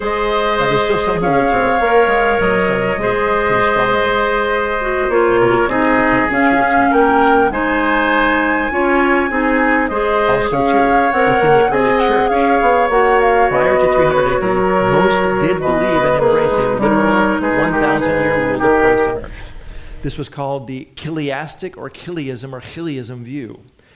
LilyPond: <<
  \new Staff \with { instrumentName = "flute" } { \time 4/4 \tempo 4 = 100 dis''2 f''2 | dis''1~ | dis''8 cis''4 dis''4 f''4 g''8~ | g''8 gis''2.~ gis''8~ |
gis''8 dis''4 f''4 fis''4 gis''8 | fis''8 f''4 fis''8 f''8 dis''4 cis''8~ | cis''2 dis''4 b'4 | cis''4 b'8 ais'8 b'4 ais'4 | }
  \new Staff \with { instrumentName = "oboe" } { \time 4/4 c''2 cis''2~ | cis''4 c''2.~ | c''4 ais'8 gis'2 ais'8~ | ais'8 c''2 cis''4 gis'8~ |
gis'8 c''4 cis''2 dis''8~ | dis''8 cis''2~ cis''8 b'4 | ais'2 b'4 dis'4 | ais'4 gis'8 g'8 gis'4 g'4 | }
  \new Staff \with { instrumentName = "clarinet" } { \time 4/4 gis'2. ais'4~ | ais'4 gis'2. | fis'8 f'4 dis'4 cis'4.~ | cis'8 dis'2 f'4 dis'8~ |
dis'8 gis'2 ais'4 gis'8~ | gis'4. fis'2~ fis'8~ | fis'2. gis'4 | dis'1 | }
  \new Staff \with { instrumentName = "bassoon" } { \time 4/4 gis2 cis'8 c'8 ais8 gis8 | fis4 gis2.~ | gis8 ais4 c'4 cis'4 ais8~ | ais8 gis2 cis'4 c'8~ |
c'8 gis4 cis'4 c'8 ais8 c'8~ | c'8 cis'8 b8 ais4 b4. | fis2 b,8 b8 ais8 gis8 | g4 gis4 gis,4 dis4 | }
>>